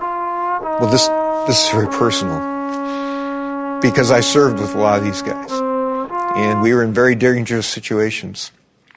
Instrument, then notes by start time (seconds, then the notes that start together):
trombone
0.00 F4
0.62 D#4
1.85 C#4
5.47 C4
6.08 F4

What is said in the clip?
Well, this, this is very personal because I served with a lot of these guys. And we were in very dangerous situations.